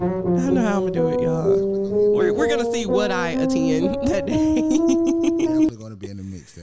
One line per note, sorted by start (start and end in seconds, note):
0.00 0.23 F#3
0.24 0.48 F3
0.49 0.95 F#3
0.95 1.43 B3
1.43 1.89 G3
1.89 2.37 G#3
2.37 2.85 A#3
2.88 3.32 B3
3.32 3.80 C4
3.81 4.29 C#4
4.30 4.77 D#4
4.77 5.45 E4
5.45 5.68 D#4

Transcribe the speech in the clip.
I don't know how I'm gonna do it, y'all. Gonna be in the We're, we're gonna see what I attend that day. definitely gonna be in the mix.